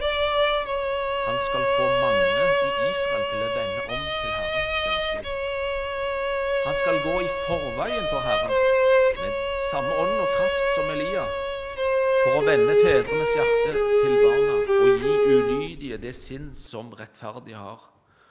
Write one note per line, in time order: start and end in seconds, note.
0.00 0.65 D5
0.66 3.88 C#5
3.88 5.18 D#5
5.23 7.84 C#5
7.87 8.48 D#5
8.48 9.13 C5
9.15 11.76 C#5
11.76 12.39 C5
12.39 13.04 G#4
13.06 13.71 A#4
13.72 14.66 G#4
14.66 14.99 G4
15.01 15.67 G#4